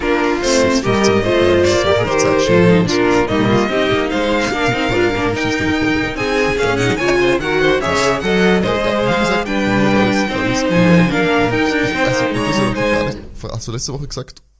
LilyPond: <<
  \new Staff \with { instrumentName = "violin" } { \time 4/4 \tempo 4 = 146 ais'4 c''4 dis''2 | d''4 c''2 ais'4 | dis''2 f''2~ | f''4 g''2 gis''4 |
f''8 fis''8 gis''4 fis''4 e''4 | fis''4 dis''4 f''4 g''4~ | g''2 gis''4 f''4 | g''2 ais''4 gis''4 | }
  \new Staff \with { instrumentName = "violin" } { \time 4/4 f'2 ais'4 c''4~ | c''8 ais'4. a'4 f'4 | dis'8 f'8 g'4 c''4 ais'4~ | ais'2. gis'4~ |
gis'4 cis''8 c''8 ais'8 c''8 cis''4 | dis''4 c''2 b'4~ | b'4 c''2 ais'4~ | ais'4 c''4 cis''4 c''4 | }
  \new Staff \with { instrumentName = "viola" } { \time 4/4 d'4 c'4 g'4 f'4~ | f'8 g'16 gis'16 g'4 f'8 dis'8 d'4 | ais4 dis'2 d'8 dis'8 | f'8 d'8 dis'2. |
cis'8 dis'8 f'4 fis'4 gis'4 | a'4 gis'2 d'4~ | d'4 dis'2 d'4 | dis'1 | }
  \new Staff \with { instrumentName = "cello" } { \time 4/4 ais4 a4 g4 a4 | ais4 dis4 f4 ais,4 | g4 c'8 ais8 gis4 ais8 c'8 | d'8 ais8 dis'2 c'4 |
cis'4 cis4 dis4 cis4 | fis4 gis2 g4~ | g4 c'4 f4 ais4 | dis'8 d'8 c'8 ais8 gis8 g8 gis4 | }
>>